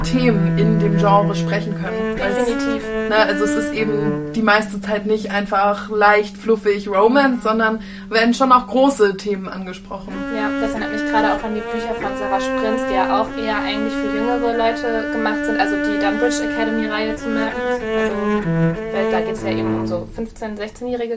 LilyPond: \new Staff \with { instrumentName = "cello" } { \time 4/4 \tempo 4 = 96 e2. a8 b8 | cis'8 a8 d'4 d4 g4~ | g1~ | g1~ |
g16 cis'4 d'4 ais4 c'8.~ | c'4~ c'16 cis'2 d'8.~ | d'2.~ d'8 cis'8 | b8 a8 gis8 e8 a4 a,4 | }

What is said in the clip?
Themen in dem Genre sprechen können. Definitiv. Ne, also es ist eben die meiste Zeit nicht einfach leicht, fluffig Romance, sondern werden schon auch große Themen angesprochen. Ja, das erinnert mich gerade auch an die Bücher von Sarah Sprintz, die ja auch eher eigentlich für jüngere Leute gemacht sind. Also die Dunbridge Academy-Reihe zum also weil da geht es ja eben um so 15-, 16-Jährige,